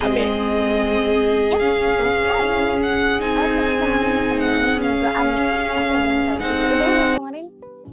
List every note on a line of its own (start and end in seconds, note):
0.00 1.60 G#3
0.00 1.59 C4
0.00 7.18 G#4
0.00 1.58 D#5
1.58 3.20 C#4
1.58 3.19 C#4
1.58 2.78 F5
2.82 3.20 F#5
3.19 4.75 C4
3.19 3.79 D#4
3.19 4.39 G#5
3.80 4.00 C#4
4.00 4.80 D#4
4.39 4.79 F#5
4.75 6.35 C#4
4.75 6.40 C#4
4.82 6.39 F5
6.39 7.18 C4
6.39 7.18 D#4
6.39 7.18 F#5